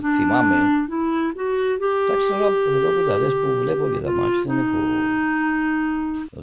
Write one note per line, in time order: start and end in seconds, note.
0.00 0.88 D4
0.88 1.32 E4
1.35 1.79 F#4
1.79 4.03 G4
4.03 4.46 F4
4.46 6.25 D#4